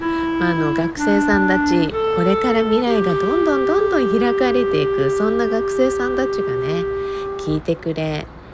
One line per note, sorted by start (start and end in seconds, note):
0.00 0.93 E4
0.96 1.90 D4
1.90 2.85 A4
2.86 7.60 G4